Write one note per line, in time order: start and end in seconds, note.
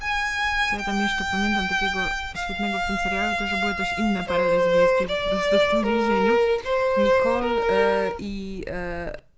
0.00 0.78 G#5
0.78 2.34 G5
2.34 4.27 F5
4.27 5.05 C5
5.08 5.83 D5
5.83 6.61 A#4
6.64 7.41 C5
7.41 8.19 A#4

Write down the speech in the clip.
Co ja tam jeszcze pamiętam takiego świetnego w tym serialu, to że były też inne pary lesbijskie po prostu w tym więzieniu. Nicole e, i e,